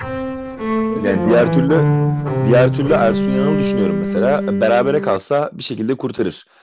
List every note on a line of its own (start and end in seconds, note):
0.01 0.58 C4
0.58 1.12 A3
1.12 1.41 F3
1.43 1.71 E3
1.73 2.28 D3
2.28 2.85 C3
2.87 5.15 G3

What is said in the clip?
Yani diğer türlü diğer türlü Ersun Yanal'ı düşünüyorum mesela. Berabere kalsa bir şekilde kurtarır.